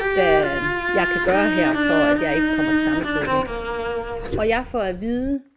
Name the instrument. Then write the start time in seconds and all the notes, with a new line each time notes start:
cello
0.00 G4
0.43 F4
1.31 D#4
1.74 D4
2.16 D#4
3.03 D4
3.25 C4
3.46 A#3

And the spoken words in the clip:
der jeg kan gøre her, for at jeg ikke kommer til samme sted hen. Og jeg får at vide,